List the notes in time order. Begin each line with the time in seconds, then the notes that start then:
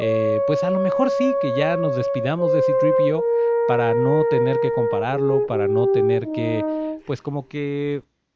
0.00 C#5
2.37 C5
3.13 A#4
5.09 G#4
5.50 G4
6.22 D#4